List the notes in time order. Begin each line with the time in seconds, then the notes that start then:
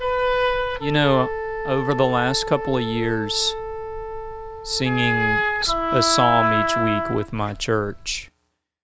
0.00 B4
0.79 A4
4.84 G#4
5.66 E4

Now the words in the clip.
you know, over the last couple of years, singing a psalm each week with my church,